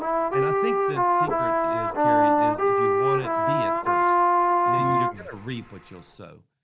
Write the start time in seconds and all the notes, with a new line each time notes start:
0.00 E4
0.31 G4
0.96 F4
1.29 E4
1.95 D4
2.58 G4
3.23 E4
3.85 F4